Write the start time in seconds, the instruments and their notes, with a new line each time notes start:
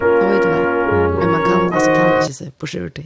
0.00 tuba A#3, trombone C#4, horn F4, trumpet A#4
0.85 tuba G#3
1.14 tuba F#3, horn A#4, trumpet C#5
1.44 tuba F3
1.71 tuba D#3, trombone F#4, horn C5, trumpet D#5